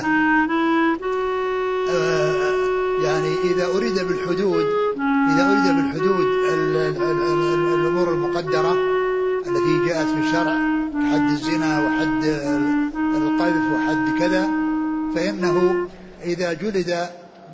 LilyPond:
\new Staff \with { instrumentName = "clarinet" } { \time 4/4 \tempo 4 = 121 dis'4 e'4 fis'2~ | fis'1~ | fis'4 gis'4 cis'2 | fis'2 f'2~ |
f'4 fis'2 f'4 | dis'2 d'4 dis'4~ | dis'4 d'4 dis'2~ | dis'2. f'4 | }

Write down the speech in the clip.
آه، يعني إذا أريد بالحدود إذا أريد بالحدود الأمور المقدرة التي جاءت في الشرع كحد الزنا وحد القذف وحد كذا فإنه إذا جلد